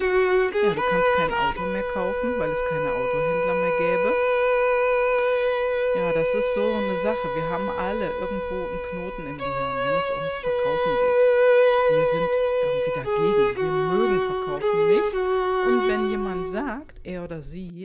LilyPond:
\new Staff \with { instrumentName = "violin" } { \time 4/4 \tempo 4 = 115 fis'4 gis'8 b'4 ais'8 b'4~ | b'1~ | b'1~ | b'1~ |
b'2 cis''2 | b'1~ | b'4 gis'4 fis'2 | gis'4 fis'2. | }